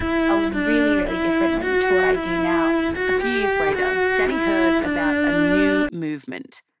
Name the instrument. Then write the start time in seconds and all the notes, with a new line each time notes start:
cello
0.00 E4
0.52 D4
1.07 E4
1.61 F#4
2.14 E4
2.95 F#4
3.20 G4
3.75 F#4
4.29 E4
4.83 D4